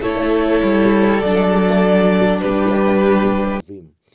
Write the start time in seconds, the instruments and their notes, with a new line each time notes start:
0.00 cello A3, viola E4, violin A4 C#5
0.62 cello G3
1.20 cello F#3, viola D4, violin D5
2.40 cello G3, violin G4 B4